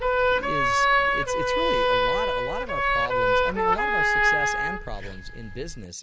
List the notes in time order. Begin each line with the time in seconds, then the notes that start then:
0.00 B4
0.41 C#5
1.26 B4
2.67 C#5
3.09 B4
3.55 A4
3.76 G#4